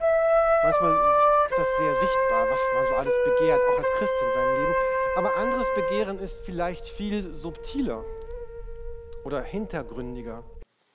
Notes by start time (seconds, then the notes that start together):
0.00 E5
0.71 D5
1.50 C5
3.04 B4
3.81 C5
6.07 A#4